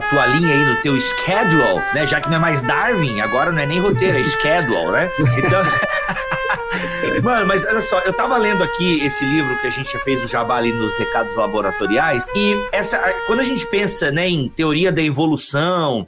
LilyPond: \new Staff \with { instrumentName = "oboe" } { \time 4/4 \tempo 4 = 137 gis'4 a'4 b'4 a'4 | g'8 fis'8 e'4 a'8 b'8 cis''4 | b'4 a'2 ais'8 c''8 | d''2 c''4 ais'8 c''8~ |
c''8 d''4 c''4 ais'4.~ | ais'8 gis'2 cis''8 c''8 ais'8~ | ais'2~ ais'8 gis'8 fis'4 | b'4 ais'2. | }